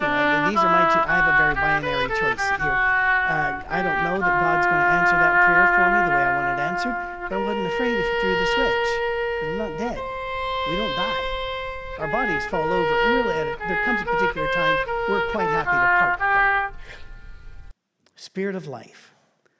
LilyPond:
\new Staff \with { instrumentName = "oboe" } { \time 4/4 \tempo 4 = 115 d'4 e'4 fis'4 g'8 b'8 | a'8 g'8 fis'2 g'4 | f'1~ | f'2 ais'2~ |
ais'2. c''4~ | c''2. gis'4 | ais'2 gis'4 ais'8 c''8~ | c''8 ais'4 a'8 f'4 g'4 | }